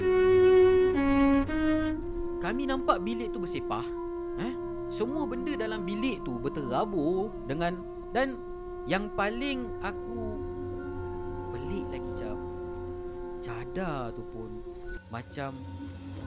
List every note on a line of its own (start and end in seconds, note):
0.00 0.94 F#4
0.94 1.44 C#4
1.48 1.97 D#4
1.97 14.97 F4